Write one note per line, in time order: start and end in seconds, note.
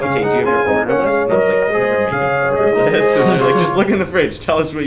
0.00 0.43 C#3
0.00 0.21 C#4
0.00 0.86 G#4
0.00 0.23 F5
0.22 0.43 D#4
0.22 0.44 F#5
0.44 0.66 C#4
0.44 0.66 F4
0.44 0.87 G#5
0.66 0.85 C4
0.66 0.87 D#4
0.85 1.06 A#3
0.85 1.29 C#4
0.85 1.70 C#5
0.85 1.06 F#5
1.06 1.27 G#3
1.06 1.27 F5
1.29 1.68 F#3
1.29 1.71 A#4
1.29 2.11 D#5
1.68 2.10 G#3
1.68 2.73 G#4
1.68 2.12 C5
2.11 2.53 C#3
2.11 2.76 C#5
2.11 2.53 F5
2.55 3.43 G#3
2.55 3.39 D#5
2.73 2.94 D#4
2.73 2.86 C5
2.86 2.97 A#4
2.98 3.18 G#4
2.98 3.36 C5
3.18 3.39 F#4
3.36 3.81 F4
3.36 3.79 G#4
3.36 3.81 C#5
3.43 3.85 C#3